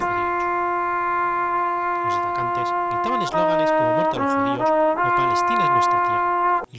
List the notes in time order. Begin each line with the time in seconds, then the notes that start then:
0.00 F4
3.31 D#4
4.17 C#4
4.58 D#4
4.97 F4